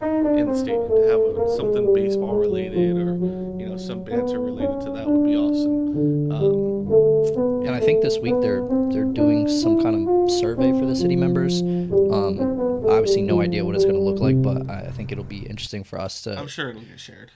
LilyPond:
\new Staff \with { instrumentName = "tuba" } { \time 4/4 \tempo 4 = 131 dis'8 d'8 c'8 ais8 a4 ais8 gis8 | g4 gis8 fis8 f4 fis4~ | fis4 b4 cis'4 d'4~ | d'4 d4 g4 a4 |
b4 a4 b4 c'4 | d'4 e'4 f'4 c'4 | f2 g4 c'8 b8 | a8 g8 f4 g4 c4 | }